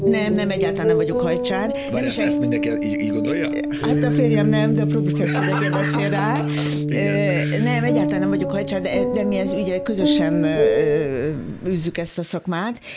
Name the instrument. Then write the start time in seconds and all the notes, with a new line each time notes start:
tuba
0.00 G3
0.28 F#3
0.55 G3
0.81 A3
1.10 B3
1.64 C#4
2.16 D4
3.81 D3
7.86 D4
8.37 C#4
8.92 B3
9.44 C#4
9.99 D4
10.55 A3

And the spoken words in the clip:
Nem, nem, egyáltalán nem vagyok hajcsár. Is ezt, egy- ezt mindenki így, így gondolja? Hát a férjem nem, de a producerségekért beszél rá. Igen. Nem, egyáltalán nem vagyok hajcsár, de, de mi ez ugye közösen űzzük ezt a szakmát,